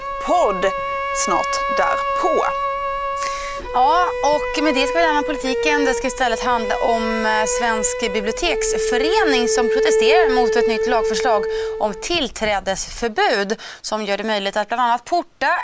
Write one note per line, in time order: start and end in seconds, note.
0.00 3.60 C#5
3.63 5.43 B4
5.43 6.02 A#4
6.02 8.42 B4
8.44 12.04 A4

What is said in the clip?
podd snart därpå. Ja, och med det ska vi lämna politiken. Det ska istället handla om eh, Svensk biblioteksförening som protesterar mot ett nytt lagförslag om tillträdesförbud som gör det möjligt att bland annat porta